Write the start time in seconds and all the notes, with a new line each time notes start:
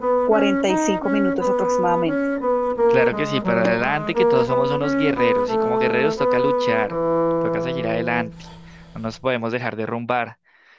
0.00 B3
0.29 C#4
0.68 D#4
1.02 C#4
1.39 B3
2.06 C#4
2.40 B3
2.76 A#3
3.10 G#3
3.43 F#3
3.78 G#3
4.13 A#3
4.46 B3
4.80 C#4
5.15 B3
5.47 A3
6.16 B3
6.89 E3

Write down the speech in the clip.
45 minutos aproximadamente. Claro que sí, para adelante, que todos somos unos guerreros y como guerreros toca luchar, toca seguir adelante, no nos podemos dejar derrumbar.